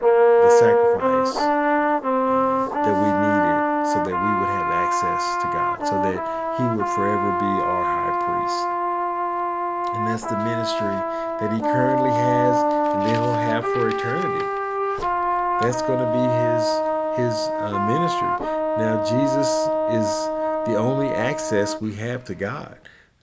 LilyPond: \new Staff \with { instrumentName = "trombone" } { \time 4/4 \tempo 4 = 88 ais4. c'8 d'4 c'4 | d'2 f'2~ | f'8 d'8 e'4 f'2~ | f'2. e'4~ |
e'4 d'2. | g'2 f'4 dis'4~ | dis'2 f'4 dis'4~ | dis'1 | }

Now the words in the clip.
the sacrifice um, that we needed so that we would have access to God, so that He would forever be our high priest. And that's the ministry that He currently has, and then He'll have for eternity. That's going to be His His uh, ministry. Now, Jesus is the only access we have to God.